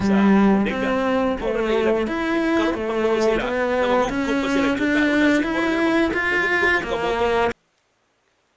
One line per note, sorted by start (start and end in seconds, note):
0.00 0.67 G3
0.69 1.37 C4
1.40 2.07 A3
2.07 2.74 E4
2.74 3.40 A3
3.40 4.08 B3
4.09 4.77 C#4
4.77 5.42 D4
5.42 6.11 E4
6.13 6.82 F4
6.83 7.51 A#3